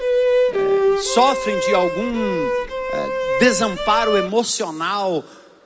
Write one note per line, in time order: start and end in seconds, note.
0.00 0.53 B4
0.53 1.05 G4
1.05 2.12 C5
2.14 2.67 B4
2.68 3.75 C5
3.75 4.29 D5